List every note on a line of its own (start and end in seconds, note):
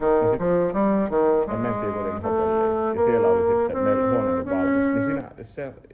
0.00 0.36 D#3
0.38 0.73 F3
0.73 1.09 G3
1.09 1.46 D#3
1.46 2.20 G#3
2.22 2.95 A3
2.95 3.69 A#3
3.73 4.44 C4
4.44 5.19 C#4